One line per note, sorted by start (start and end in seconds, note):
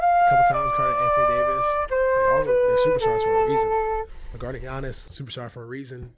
0.00 0.52 F5
0.52 1.87 D5
1.90 2.44 C5
2.45 2.99 B4
3.00 4.08 A4